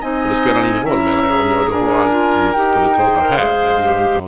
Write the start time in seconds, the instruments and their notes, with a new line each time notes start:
0.00 bassoon C4, clarinet D#4, oboe D#5, flute G#5
0.85 bassoon C#4, clarinet E4, oboe E5, flute A#5
1.28 clarinet G#4
1.70 bassoon D4, oboe A#4, flute G#5
2.10 clarinet F4
2.52 bassoon D#4, clarinet G4, flute G5
2.96 clarinet G#4, oboe C5
3.20 clarinet A#4
3.36 bassoon G#3, clarinet G#4, flute F5
3.83 clarinet G4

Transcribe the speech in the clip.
Och det spelar ingen roll menar jag om jag då har allt på, mitt, på det torra här eller jag inte har